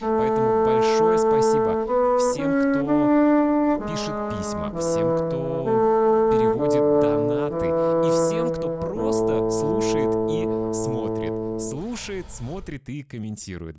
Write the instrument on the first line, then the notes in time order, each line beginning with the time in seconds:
bassoon
0.00 A3
1.86 B3
2.37 C#4
2.86 D4
3.78 G#3
4.71 E3
5.63 A3
6.55 D3
7.49 E3
8.94 A2